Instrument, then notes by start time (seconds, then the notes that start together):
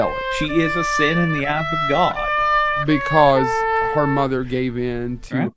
oboe
0.00 C5
0.47 D5
1.43 E5
2.15 D5
2.87 C#5
3.34 A4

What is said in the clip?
she is a sin in the eyes of God. Because her mother gave in to Right.